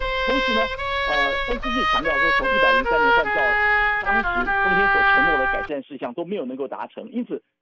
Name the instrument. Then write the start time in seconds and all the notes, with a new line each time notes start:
oboe
0.00 C5
0.77 C#5
1.62 D#5
2.03 C#5
2.43 C5
2.84 A#4
3.24 G#4
4.04 G4
4.23 F4
4.46 G4